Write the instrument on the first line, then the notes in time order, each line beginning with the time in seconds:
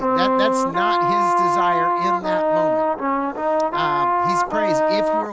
trombone
0.00 C4
0.73 F4
2.22 D#4
2.97 C#4
3.35 D#4
3.72 F4
4.50 D#4